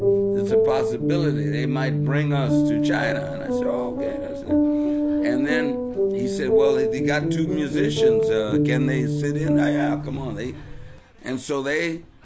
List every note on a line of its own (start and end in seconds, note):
0.00 0.48 G3
0.48 0.98 A3
0.99 2.47 D3
2.47 2.97 D4
2.98 3.47 C#4
3.47 3.95 B3
3.95 4.45 C#4
4.48 5.48 D4
5.48 5.95 B3
5.95 6.45 G3
6.48 6.97 A3
6.97 7.21 D3
7.21 7.46 E3
7.47 7.70 F#3
7.70 7.95 D3
7.95 8.45 A3
8.49 9.45 D3
9.45 9.95 D4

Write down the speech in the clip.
it's a possibility they might bring us to China. And I said, oh, okay, that's it. and then he said, well, they got two musicians. Uh, can they sit in? Oh, yeah, come on. They, and so they